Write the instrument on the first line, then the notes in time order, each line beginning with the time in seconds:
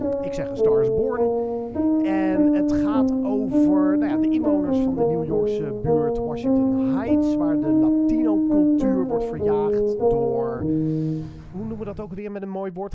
tuba
0.00 C#4
0.57 A3
1.15 A#3
1.74 D#4
2.34 D4
2.92 C4
3.51 D4
4.09 D#4
4.43 D4
4.66 C4
4.97 A#3
5.29 G#3
5.84 A#3
6.43 C4
7.07 D4
7.61 D#4
8.49 D4
8.80 C4
9.09 A#3
9.39 G#3
9.99 A#3
10.60 D#3